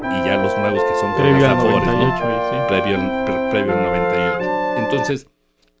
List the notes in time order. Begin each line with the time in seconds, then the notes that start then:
0.00 C4 E4 C5 G5
0.39 A#3
0.72 A3 F4 A5
1.10 G3 A#4
1.46 F3 C5
1.86 D5
2.05 E5
2.19 A#3 D5 G5
2.94 C4 E4 C5
3.64 F3 A4 F5
4.38 F#3 D4 A5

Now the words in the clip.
y ya los nuevos que son con previo las Afores, 98 sí. previo, al, previo al 98. Entonces,